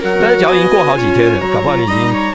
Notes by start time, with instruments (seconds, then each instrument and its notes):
0.00 bassoon F#3, viola F#4 A#4, trumpet F#5
0.47 bassoon B3, viola D#5, trumpet G#5
0.94 bassoon C#4, viola F4 C#5
1.39 bassoon F#3, viola F#4, trumpet A#5
1.65 viola F4
1.87 bassoon G3, viola D#4 D#5
2.13 viola C#5